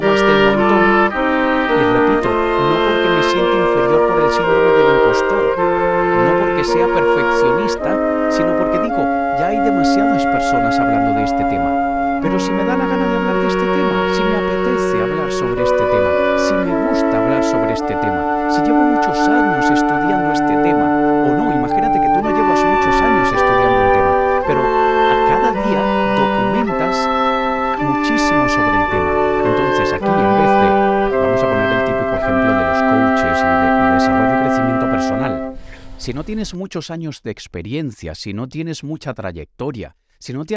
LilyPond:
<<
  \new Staff \with { instrumentName = "flute" } { \time 4/4 \tempo 4 = 54 d''4 dis''2 d''4 | c''2 cis''4 dis''4 | f''2. cis''4~ | cis''2 d''4 e''4 |
fis''2.~ fis''8 g''8 | a''4 g''4 a''4 ais''4 | a''2. g''4 | e''1 | }
  \new Staff \with { instrumentName = "oboe" } { \time 4/4 ais'8 a'8 g'4 c''4. ais'8~ | ais'4 a'4 ais'4 gis'4~ | gis'2. ais'4~ | ais'2 b'4 a'4~ |
a'1 | d''2 c''4 b'4 | e''4 d''4. c''8 b'4 | c''4 g'2. | }
  \new Staff \with { instrumentName = "clarinet" } { \time 4/4 g'8 f'8 dis'8 d'8 f'2 | g'4 f'2 dis'4 | cis'1 | fis'2. e'4 |
d'1 | fis'4 g'4 fis'4 g'4~ | g'2 fis'4 g'4~ | g'4 c'2. | }
  \new Staff \with { instrumentName = "bassoon" } { \time 4/4 g4 c'8 ais8 a4 ais4 | dis4 f4 ais4 c'4 | cis'2 cis4 fis4~ | fis2 b8 cis'4. |
d'2 d2 | d'8 cis'8 b4 a4 g4 | c'4 d'4 d4 g4 | c4 c'2. | }
>>